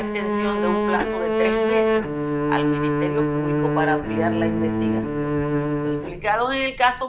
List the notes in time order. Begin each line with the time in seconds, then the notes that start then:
0.00 G#3
1.02 A3
2.03 D3
4.03 A2
5.03 D3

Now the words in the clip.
extensión de un plazo de tres meses al Ministerio Público para ampliar la investigación. Los implicados en el caso